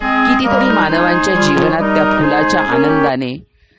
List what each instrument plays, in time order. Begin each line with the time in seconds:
0.00 bassoon G#3, clarinet C4, oboe G#4, flute D#5
0.42 bassoon G3, clarinet A#3, oboe A#4
0.66 clarinet D#4
0.88 bassoon G#3, oboe G#4, flute C5
1.33 bassoon G3, clarinet F4
1.54 bassoon F3, flute C#5
1.77 bassoon G3, clarinet D#4, oboe A#4, flute D#5
2.20 bassoon G#3, oboe G#4, flute C5
2.66 bassoon A#3, clarinet C#4, flute C#5
2.87 oboe G4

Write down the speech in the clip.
कितीतरी मानवांच्या जीवनात त्या फुलाच्या आनंदाने